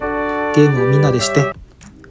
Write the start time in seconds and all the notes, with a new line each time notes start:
0.00 D4 F#4 A4 D5
0.75 G3 G4 B4
1.16 C#5 E5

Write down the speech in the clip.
ゲームをみんなでして